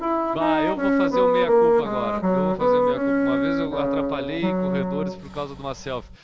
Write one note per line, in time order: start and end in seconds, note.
0.00 0.37 E4
0.39 0.76 D#4
0.76 1.10 C#4
1.10 1.46 B3
1.46 1.83 A#3
1.84 2.21 G#3
2.21 2.58 F#3
2.58 2.94 B3
2.94 3.68 C#4
3.70 4.41 C#3
4.41 5.14 F#3